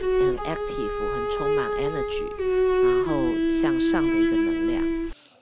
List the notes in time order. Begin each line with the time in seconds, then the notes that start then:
0.00 F#4
0.37 G#4
2.38 F#4
3.05 E4